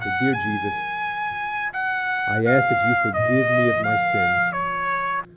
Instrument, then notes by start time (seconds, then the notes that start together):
trumpet
0.00 F#5
0.33 G#5
1.73 F#5
2.45 F5
3.13 D#5
3.83 F5
4.52 C#5